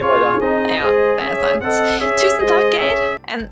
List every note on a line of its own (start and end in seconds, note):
0.00 0.38 C#4
0.00 0.41 F4
0.00 0.79 G#4
0.00 0.40 C#5
0.40 0.80 C4
0.40 0.81 D#4
0.40 1.20 D#5
0.80 1.20 G#3
0.80 1.62 G#4
0.80 1.20 C5
1.20 1.60 C#4
1.20 1.60 C#5
1.20 1.60 E5
1.60 2.00 C4
1.60 1.99 A4
1.60 1.99 D#5
1.60 2.00 F#5
1.99 2.39 C#4
1.99 3.17 G#4
1.99 2.39 C#5
1.99 2.39 E5
2.39 2.79 G#3
2.39 2.77 C5
2.39 2.78 D#5
2.77 3.17 C#4
2.77 3.17 C#5
2.77 3.17 E5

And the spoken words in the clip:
i morgen. Ja, det er sant. Tusen takk, Geir. En